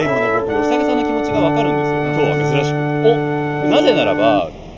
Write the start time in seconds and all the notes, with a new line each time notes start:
0.00 C#4 E4 A4 E5
0.46 D4 F#5
1.31 D3
3.60 D4